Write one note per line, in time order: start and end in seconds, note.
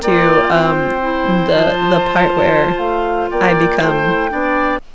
0.00 0.50 A#3
0.00 1.00 F4
0.00 0.52 D5
0.00 1.52 G5
0.52 1.53 C4
0.52 3.30 C5
1.00 1.50 E4
1.52 2.78 F3
1.52 4.04 F4
1.52 2.78 A5
2.78 3.28 A3
2.78 3.28 F5
3.30 3.81 A#3
3.30 3.79 D5
3.30 4.79 G5
3.79 4.31 A3
3.79 4.30 C5
4.04 4.29 E4
4.29 4.79 B3
4.29 4.79 D4
4.29 4.79 D5